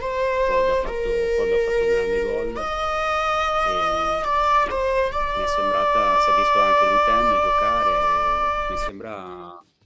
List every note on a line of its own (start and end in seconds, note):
0.00 0.85 C5
0.86 2.55 A#4
2.56 4.24 D#5
4.24 4.67 D5
4.70 5.12 C5
5.12 8.89 D5